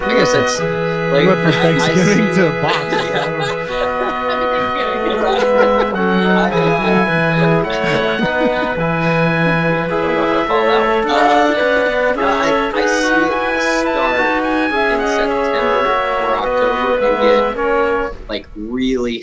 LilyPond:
<<
  \new Staff \with { instrumentName = "oboe" } { \time 4/4 \tempo 4 = 106 dis''4 e''2.~ | e''2~ e''8 dis''4.~ | dis''4. e''4 fis''4 gis''8~ | gis''4. fis''2 gis''8~ |
gis''4. e''2 fis''8~ | fis''4. e''4 fis''4 gis''8~ | gis''8 a''4 gis''4 fis''8 e''4~ | e''4 dis''4 e''4 cis''4 | }
  \new Staff \with { instrumentName = "clarinet" } { \time 4/4 b'1~ | b'1~ | b'2~ b'8 a'4 gis'8 | a'8 b'8 gis'8 cis''4 b'4.~ |
b'2~ b'8 cis''4 d''8~ | d''4. cis''4 b'4.~ | b'2 e''8 dis''8 cis''4~ | cis''4 b'2 ais'4 | }
  \new Staff \with { instrumentName = "trombone" } { \time 4/4 fis'4 gis'2.~ | gis'2~ gis'8 fis'4.~ | fis'4. b4 cis'8 dis'8 e'8~ | e'2~ e'8 dis'4 e'8~ |
e'4. gis'4 a'4.~ | a'8 b'4 gis'8 a'8 gis'8 fis'4 | e'4 fis'4 gis'2 | fis'2 b4 cis'4 | }
  \new Staff \with { instrumentName = "cello" } { \time 4/4 b4 e2.~ | e2~ e8 b4.~ | b8 a4 gis4 fis4 e8 | fis8 e4 a4 b4 e8~ |
e4. e'4 a4 d'8~ | d'8 cis'8 b8 cis'4 dis'4 e'8~ | e'4 dis'4 cis'4. b8 | ais4 b4 gis4 ais4 | }
>>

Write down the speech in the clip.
We I guess went that's from, like we went from I- I Thanksgiving see- to a box. Yeah. I don't, Happy Thanksgiving. right. I uh yeah, I don't know how to follow that one. Uh, no, I I see it start in September or October and get like really